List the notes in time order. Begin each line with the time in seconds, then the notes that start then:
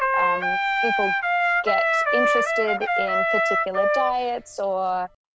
0.00 C5
0.41 G5
1.22 F5
1.66 E5
2.05 D5
2.45 E5
2.67 F5
2.80 G5
2.87 F5
3.07 E5
3.74 D5